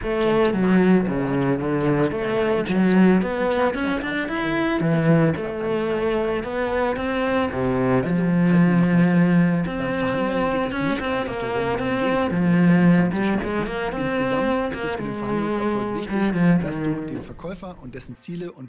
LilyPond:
\new Staff \with { instrumentName = "cello" } { \time 4/4 \tempo 4 = 112 a4 fis4 cis4 d4 | a4 fis4 b4 cis'8 d'8 | e'4 e4 a2 | b4 c'4 c4 f4~ |
f2 c'2 | cis'8 c'8 ais4 c'4 f4~ | f8 g8 gis8 ais8 c'4. ais8 | gis2 g8 f8 dis4 | }